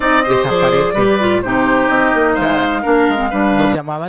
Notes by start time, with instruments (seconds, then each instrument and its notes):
0.00 bassoon C4, clarinet D#4, oboe D5, flute D#5
0.23 clarinet G4, oboe C5
0.46 bassoon F3, clarinet G#4, flute D5
0.93 bassoon G3, clarinet G4, oboe B4
1.19 clarinet F4
1.42 bassoon C3, clarinet D#4, oboe G4, flute C5
1.88 bassoon C4, flute D#5
2.14 bassoon A#3
2.34 bassoon G#3, oboe C5, flute F5
2.81 bassoon A#3, clarinet D4, oboe A#4
3.08 bassoon G#3
3.16 clarinet C4
3.30 bassoon G3, clarinet D4, oboe B4